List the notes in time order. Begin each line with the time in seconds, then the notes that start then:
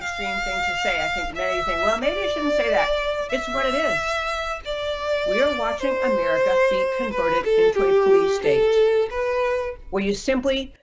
0.00 F5
1.35 E5
2.01 D5
3.28 E5
4.65 D5
5.79 C5
7.11 B4
7.44 A4
7.74 G4
8.43 A4
9.10 B4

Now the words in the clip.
extreme thing to say. I think many think, well, maybe I shouldn't say that. It's what it is. We are watching America be converted into a police state where you simply